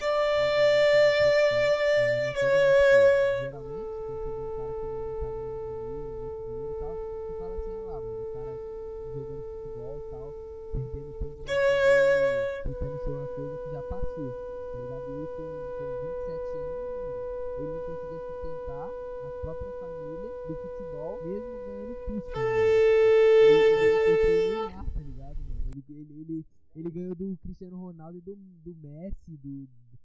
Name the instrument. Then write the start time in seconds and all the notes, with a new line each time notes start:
violin
0.00 D5
2.35 C#5
3.51 A4
11.47 C#5
12.64 B4
22.34 A4